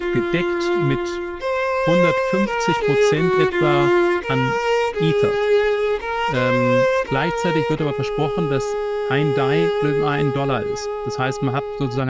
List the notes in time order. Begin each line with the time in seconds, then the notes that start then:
0.00 F4
1.40 C5
2.46 A#4
2.81 G#4
3.17 F#4
3.51 F4
4.22 A#4
4.93 G#4
6.01 A#4
6.34 C5
7.06 A#4
7.78 G#4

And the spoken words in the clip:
gedeckt mit 150 Prozent etwa an Ether. Ähm, gleichzeitig wird aber versprochen, dass ein DAI ein Dollar ist. Das heißt, man hat sozusagen